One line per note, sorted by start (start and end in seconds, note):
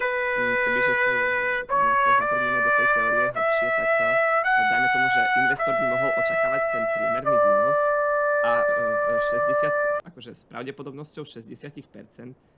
0.00 1.66 B4
1.69 2.20 C#5
2.20 3.31 D5
3.35 4.43 E5
4.43 5.55 F#5
5.58 7.24 E5
7.24 10.00 D5